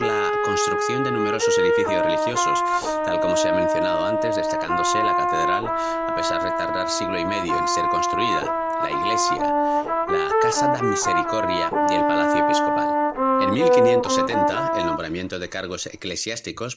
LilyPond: \new Staff \with { instrumentName = "trombone" } { \time 4/4 \tempo 4 = 128 gis'2. ais'4 | dis'4 f'4 dis'2~ | dis'2 f'2 | e'1 |
f'2 e'4 f'4 | d'4 e'8 g'8 a'8 d'8 g'8 f'8 | e'4 d'2. | c'4 b4 c'8 d'8 e'4 | }